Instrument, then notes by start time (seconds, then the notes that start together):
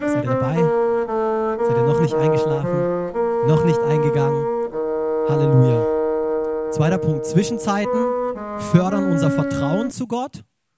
bassoon
0.00 D4
0.25 C4
0.55 A#3
1.06 A3
1.57 A#3
2.08 D#3
2.61 F3
3.12 A#3
4.71 D#3
7.81 B3
8.34 G#3
8.85 C#4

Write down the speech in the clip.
Seid ihr dabei? Seid ihr noch nicht eingeschlafen? Noch nicht eingegangen? Halleluja. Zweiter Punkt. Zwischenzeiten fördern unser Vertrauen zu Gott